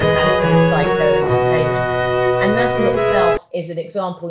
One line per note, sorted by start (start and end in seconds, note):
0.00 0.20 G#3
0.00 0.85 G#4
0.00 0.84 B4
0.00 0.41 D#5
0.20 0.42 F#3
0.41 0.80 E3
0.41 1.25 C#5
0.80 1.23 F#3
0.80 1.27 A#4
0.87 2.94 F#4
1.26 2.54 B2
1.26 3.37 B4
1.26 2.95 D#5
2.54 2.75 B3
2.76 2.95 A#3
2.94 3.37 G#3
2.94 3.36 G#4
2.94 3.37 E5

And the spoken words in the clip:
and management of Syco Entertainment. And that in itself is an example.